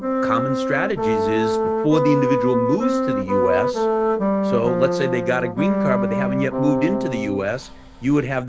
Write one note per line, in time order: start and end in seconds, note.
0.00 0.92 C4
0.96 1.88 A3
1.88 2.78 B3
2.78 3.24 C4
3.27 3.73 B3
3.73 4.18 A3
4.18 4.62 G3
4.62 5.55 F3
5.56 6.48 G3
6.49 7.41 C3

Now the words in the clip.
common strategies is before the individual moves to the US. So let's say they got a green card, but they haven't yet moved into the US you would have